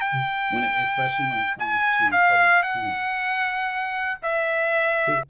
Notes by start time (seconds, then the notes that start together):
0.00 G5
1.58 G#5
2.11 F5
2.62 F#5
4.22 E5